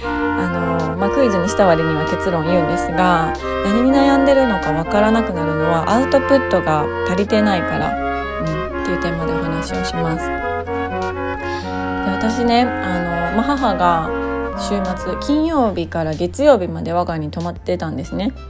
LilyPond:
<<
  \new Staff \with { instrumentName = "flute" } { \time 4/4 \tempo 4 = 124 ais'4 c''4 d''4 dis''4~ | dis''4 f''4 g''4 dis''4 | f''4 g''4 f''8 dis''8 d''4 | c''2 cis''4 dis''4 |
f''4 dis''4 cis''2 | fis''4 f''4 fis''4 gis''4 | fis''2. f''4 | dis''4 cis''2 c''4 | }
  \new Staff \with { instrumentName = "oboe" } { \time 4/4 f'2 ais'2~ | ais'2. c''4 | ais'2 c''4 ais'4 | a'2 ais'4 gis'4~ |
gis'8 cis''4 c''8 gis'4 ais'8 b'8 | cis''8 dis''16 cis''16 gis'4 cis''8 b'16 ais'16 b'8 gis'8 | ais'2 gis'2~ | gis'8 fis'8 f'4 dis'2 | }
  \new Staff \with { instrumentName = "clarinet" } { \time 4/4 d'4 c'4 f'4 g'4~ | g'4 f'4 dis'8 f'8 g'4 | f'4 dis'8 d'8 c'4 d'8 dis'8 | f'2. dis'4 |
cis'8 gis'4 fis'8 f'4 cis'4 | ais'8 gis'16 dis'16 f'8 gis'8 cis'8 fis'4 f'8 | cis'2 dis'4 cis'4 | c'4 cis'4 ais4 gis4 | }
  \new Staff \with { instrumentName = "bassoon" } { \time 4/4 ais4 a4 ais4 dis4 | dis'4 d'4 dis'4 c'4 | d'4 dis'4 a4 ais4 | f2 ais4 c'4 |
cis'4 gis4 cis'4 ais8 gis8 | fis8 b8 cis'8 b8 ais8 fis8 cis'8 cis8 | fis2 c'4 cis'4 | gis4 ais4 g4 gis4 | }
>>